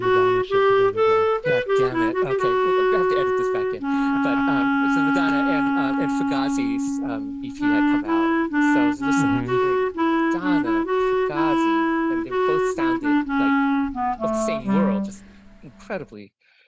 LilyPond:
\new Staff \with { instrumentName = "clarinet" } { \time 4/4 \tempo 4 = 127 fis'4 g'4 a'4 b'8 g'8 | e'8 fis'16 g'16 fis'2. | cis'1~ | cis'1 |
d'4 e'4 d'4 cis'4 | fis'4 e'4 d'8 e'8 fis'4 | e'2 fis'4 e'8 d'8 | cis'4. b8 a4 g4 | }